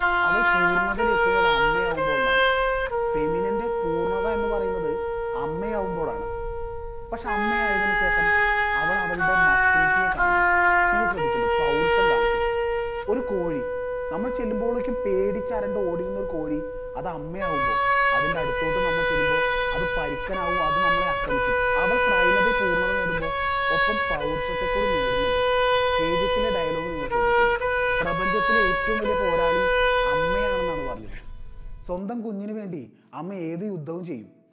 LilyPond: \new Staff \with { instrumentName = "oboe" } { \time 4/4 \tempo 4 = 62 f'4 ais'4 c''4 ais'4~ | ais'2.~ ais'8 gis'8~ | gis'4. fis'4 f'4 ais'8~ | ais'4. b'2~ b'8~ |
b'2 cis''4 b'4~ | b'4 cis''4 b'2 | cis''4 b'2. | ais'8 b'8 cis''4 b'2 | }